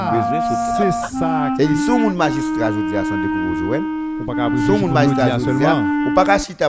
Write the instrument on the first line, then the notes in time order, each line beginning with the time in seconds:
clarinet
0.00 A#3
1.11 C4
1.59 D4
2.16 D#4
4.29 D4
4.82 C4
5.39 D4